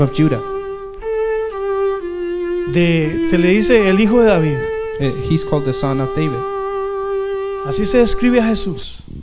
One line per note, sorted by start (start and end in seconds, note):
0.00 1.00 G4
1.01 1.51 A4
1.51 2.00 G4
2.00 3.01 F4
3.03 3.53 E4
3.53 3.77 F4
3.77 4.02 G4
4.05 5.03 A4
5.03 8.81 G4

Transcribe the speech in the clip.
of Judah. De, se le dice el hijo de David. Uh, He's called the son of David. Así se describe a Jesús,